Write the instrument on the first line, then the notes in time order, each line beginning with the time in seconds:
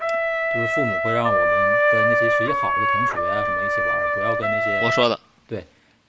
trumpet
0.00 E5
1.23 D5
2.47 C#5
3.15 D5
4.41 E5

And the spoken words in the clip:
就是父母会让我们跟那些学习好的同学啊什么一起玩，不要跟那些我说的对，